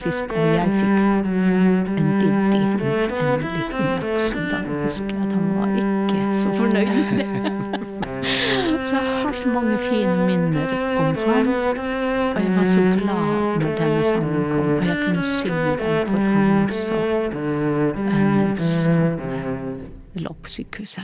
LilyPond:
\new Staff \with { instrumentName = "cello" } { \time 4/4 \tempo 4 = 97 b8 a8 g4 fis4 g4~ | g8 a8 b8 e'8 c'8 a8 d'8 d8 | g1~ | g4 c4 c'4 b4~ |
b4 c'4 a8 b8 c'4 | fis4 gis4 a4 d4 | d'8 cis'8 b8 a8 g4 a4 | d4 g4 e4 c4 | }